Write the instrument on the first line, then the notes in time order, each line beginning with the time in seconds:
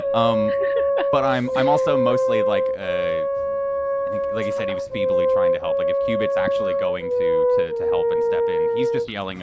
horn
0.00 C#5
1.43 C5
2.80 C#5
4.90 C5
5.59 C#5
6.99 B4
7.68 A#4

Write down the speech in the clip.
Um, but I'm I'm also mostly like uh, I think, like you said, he was feebly trying to help. Like if Cubit's actually going to to to help and step in, he's just yelling